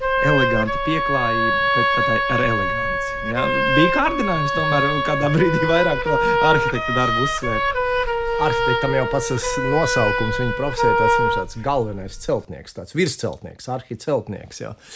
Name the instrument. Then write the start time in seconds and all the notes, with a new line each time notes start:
oboe
0.00 C5
0.66 C#5
3.35 C5
4.04 C#5
5.37 B4
6.05 A#4
6.74 D#5
7.42 C#5
7.74 B4
8.06 A#4
9.42 B4
10.77 A#4